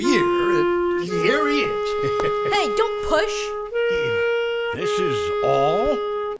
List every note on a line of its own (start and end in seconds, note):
0.00 1.06 F4
1.06 3.71 G#4
3.71 4.77 A#4
4.78 6.36 G#4